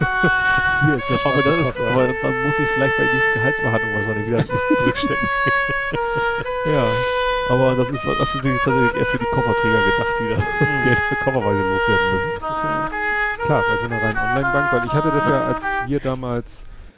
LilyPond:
\new Staff \with { instrumentName = "oboe" } { \time 4/4 \tempo 4 = 121 fis'2 cis''4. b'8 | a'1~ | a'4 b'4 cis''2 | ais'4 b'2. |
dis''4 cis''8 ais'8 b'8 ais'4.~ | ais'4 gis'2 ais'4~ | ais'4 dis'4 gis'4 ais'4 | gis'8 fis'8 f'4 dis'4. g'8 | }